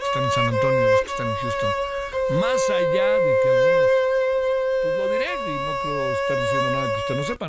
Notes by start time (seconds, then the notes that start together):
0.00 C#5
0.51 C5
1.07 C#5
2.12 C5
5.25 C#5